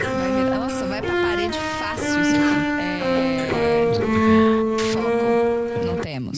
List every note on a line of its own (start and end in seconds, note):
0.02 1.02 C4
1.03 1.49 F4
1.49 1.99 D#4
2.00 3.00 D4
3.00 3.50 C4
3.51 4.01 A#3
4.02 4.99 A3
4.99 5.99 A#3